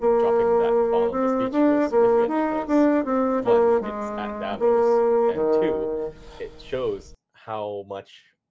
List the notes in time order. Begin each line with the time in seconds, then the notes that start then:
0.00 A#3
1.11 C4
1.51 D4
1.90 A#3
2.27 D#4
2.67 D4
3.04 C4
3.44 A#3
3.80 G#3
4.59 A#3
5.34 D#3